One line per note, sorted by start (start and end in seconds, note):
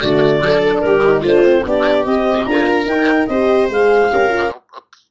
0.00 0.41 D3
0.00 0.40 A3
0.00 0.41 F#4
0.00 0.78 D5
0.40 0.82 F#3
0.40 1.02 D4
0.40 0.84 A4
0.78 1.23 G3
0.78 1.20 A#4
0.85 1.21 G4
1.04 1.24 D#4
1.21 1.64 A3
1.21 1.44 D4
1.21 1.62 F4
1.21 1.65 C5
1.44 1.65 C4
1.65 2.05 B3
1.65 2.06 D4
1.65 2.49 G4
1.65 2.04 D5
2.04 2.46 C4
2.04 2.45 C4
2.04 2.45 D#5
2.45 2.85 D4
2.45 2.86 F4
2.45 3.29 A#4
2.45 2.86 A#5
2.85 3.26 D#4
2.85 3.30 D#4
2.85 3.26 G5
3.26 3.69 C4
3.26 3.71 G4
3.26 4.12 C5
3.26 3.67 D#5
3.69 4.10 G#3
3.69 4.10 G#4
3.69 4.52 F5
4.10 4.52 C#4
4.10 4.29 G4
4.10 4.52 A#4
4.29 4.49 F4